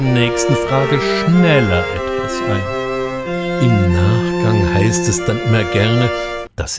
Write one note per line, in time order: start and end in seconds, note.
0.00 0.66 A#3
0.00 0.68 F4
0.00 1.29 A#4
0.00 0.67 D5
0.66 0.98 A3
0.66 1.32 G4
0.66 1.31 E5
0.99 1.31 G3
1.31 1.63 G#3
1.31 1.95 G#4
1.31 5.17 C5
1.31 1.96 F5
1.63 1.95 A#3
1.95 2.59 C4
1.95 2.27 G4
1.95 3.25 E5
2.28 2.60 F4
2.59 3.24 C3
2.59 3.25 G4
3.25 5.18 F3
3.25 6.47 F4
3.25 3.89 F5
3.89 5.17 A5
5.17 6.47 A#3
5.17 6.46 D5
5.17 6.46 F5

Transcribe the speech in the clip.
nächsten Frage schneller etwas ein. Im Nachgang heißt es dann immer gerne, das